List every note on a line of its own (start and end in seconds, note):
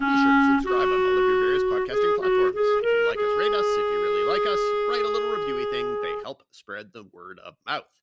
0.00 0.62 C#4
0.63 1.88 F#4
1.89 2.19 G#4
2.19 2.50 F#4
2.53 2.82 G#4
2.82 3.13 A#4
3.14 6.24 G#4